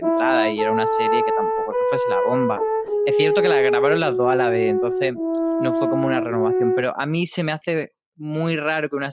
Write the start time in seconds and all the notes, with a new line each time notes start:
0.01 E4
0.57 A4
1.70 B4
2.57 A4
2.86 G#4
4.01 F#4
5.14 E4
6.28 F#4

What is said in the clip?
entrada y era una serie que tampoco es que fuese la bomba. Es cierto que la grabaron las dos a la vez, entonces no fue como una renovación, pero a mí se me hace muy raro que una